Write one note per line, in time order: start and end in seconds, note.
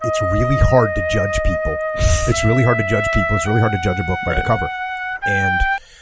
0.00 2.31 D#5
2.31 3.45 E5
3.45 5.18 F#5
5.21 5.78 G5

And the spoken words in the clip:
It's really hard to judge people. it's really hard to judge people. It's really hard to judge a book by right. the cover. And